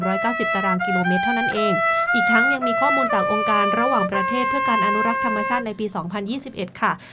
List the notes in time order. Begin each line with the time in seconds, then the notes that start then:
0.00 E5
0.79 F5
1.04 G5
1.55 E5
2.07 F5
2.61 E5
3.09 D5
4.13 C5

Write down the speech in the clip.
190 ตารางกิโลเมตรเท่านั้นเอง อีกทั้งยังมีข้อมูลจากองค์การระหว่างประเทศเพื่อการอนุรักษ์ธรรมชาติในปี 2021 ค่ะ